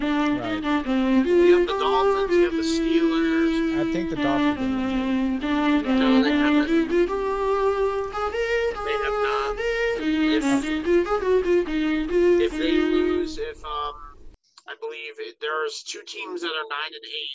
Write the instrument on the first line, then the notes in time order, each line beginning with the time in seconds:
viola
0.00 D4
0.43 D#4
0.62 D4
0.84 C4
1.24 F4
1.69 G4
2.28 F4
2.50 E4
4.16 D4
4.55 C4
5.41 D4
5.84 C4
6.24 D4
6.67 E4
6.90 F4
7.07 G4
8.12 G#4
8.32 A#4
8.74 G#4
9.57 A#4
9.99 D#4
10.40 C#4
10.62 D#4
10.85 F4
11.05 G#4
11.21 F#4
11.44 F4
11.66 D#4
12.08 F4
12.51 D#4